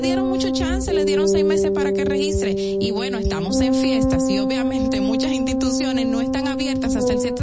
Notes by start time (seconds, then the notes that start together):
0.00 C4
0.87 G3
3.48 C4
6.97 B3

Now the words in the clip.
dieron mucho chance, le dieron seis meses para que registre. Y bueno, estamos en fiestas y obviamente muchas instituciones no están abiertas hasta el 7